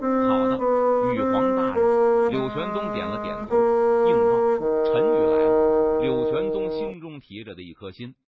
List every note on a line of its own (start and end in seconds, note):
0.00 0.58 C4
0.58 1.15 B3
1.15 1.73 C4
1.74 2.31 A#3
2.32 3.47 G#3
3.49 4.59 A#3
4.59 6.90 D#3